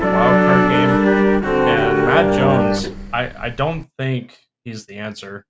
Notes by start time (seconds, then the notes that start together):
0.00 F#3 D4 A4 D5
0.70 G3 A#4
1.05 G4
1.42 D3 C4 F#4 A4
1.77 A#3 G4
2.12 G2 D4